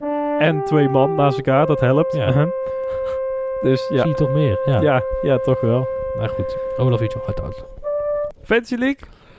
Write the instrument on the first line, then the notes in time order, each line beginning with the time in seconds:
horn
0.00 D4
0.47 G4
1.48 C5
7.82 D5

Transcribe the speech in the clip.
En twee man naast elkaar, dat helpt. Ja. dus ja. Zie je toch meer? Ja. ja. Ja, toch wel. Nou goed, Olaf iets hard uit. Fantasy League?